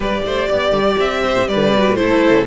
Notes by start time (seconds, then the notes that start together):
0.00 G3 G4 B4 D5
0.25 A3 C5
0.48 B3 D5
0.71 G3
0.98 C4 E5
1.23 C5
1.48 G3 B4 D5
1.74 F#4
1.94 A3 E4 A4 C5